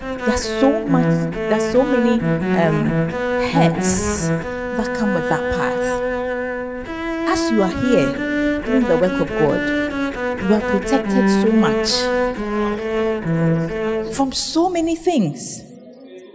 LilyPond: \new Staff \with { instrumentName = "cello" } { \time 4/4 \tempo 4 = 136 c'8 b8 a4 e4 a4 | b4 e8 fis8 gis8 e8 b4 | e8 fis8 gis8 e8 b2~ | b2.~ b8 e'8~ |
e'4. cis'4 d'4 a8 | b8 cis'8 a8 d'4 cis'8 b8 ais8 | b8 a8 g4 a4 b4 | gis4 a4 e4 a4 | }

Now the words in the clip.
there's so much, there's so many um, heads that come with that path. As you are here doing the work of God, you are protected so much from so many things.